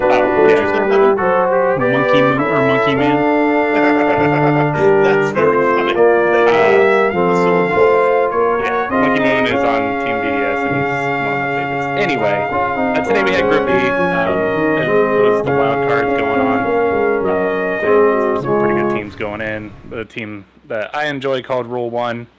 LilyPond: <<
  \new Staff \with { instrumentName = "trumpet" } { \time 4/4 \tempo 4 = 101 b'2 a'8 g'8 d''4 | e''4 f''2. | ais'4 c''4 d''4 e''4 | f''2 cis''4 dis''4 |
f''1~ | f''2~ f''8 fis''8 gis''4 | dis''2 f''2~ | f''4 dis''2 cis''4 | }
  \new Staff \with { instrumentName = "horn" } { \time 4/4 fis'4 g'4 c''4 b'4 | a'1 | g'4 f'2 g'4 | a'4 c''4 ais'4 gis'4~ |
gis'1~ | gis'2 ais'8 c''8 cis''4 | ais'4 gis'2. | ais'2 gis'8 fis'8 f'4 | }
  \new Staff \with { instrumentName = "trombone" } { \time 4/4 d'4. e'8 fis'4 g'4 | e'4 d'2.~ | d'4 c'4 ais2 | c'4 f'4. fis'8 f'8 dis'8 |
cis'1~ | cis'8 dis'8 f'8 dis'8 cis'2~ | cis'4 c'4 cis'2~ | cis'2 c'4 gis4 | }
  \new Staff \with { instrumentName = "tuba" } { \time 4/4 b8 a8 g4 fis4 b4 | cis'4 d'2 d4 | g4 a4 ais4 g4 | f4 a4 ais4 c'4 |
cis'2 cis2~ | cis4 cis'8 c'8 ais8 gis8 fis8 f8 | fis8 dis8 gis4 cis4 cis'8 c'8 | ais8 gis8 fis4 gis4 cis4 | }
>>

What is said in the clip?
Oh, What did yeah. you say, Devin? Monkey Moo or Monkey Man. That's very funny that you Uh, a syllable off. yeah. Monkey Moon is on Team BDS, and he's one of my favorites. Anyway, uh, today we had Group B. Um, it was the wild cards going on. Uh, they had some pretty good teams going in. The team that I enjoy called Rule One.